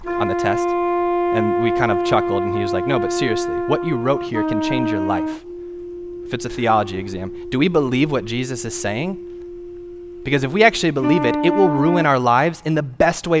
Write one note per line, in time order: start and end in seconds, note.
0.03 4.31 F4
4.31 5.36 D#4
5.36 10.98 F4
10.98 12.05 D4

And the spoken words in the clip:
on the test?" And we kind of chuckled, and he was like, No, but seriously, what you wrote here can change your life. If it's a theology exam, do we believe what Jesus is saying? Because if we actually believe it, it will ruin our lives in the best way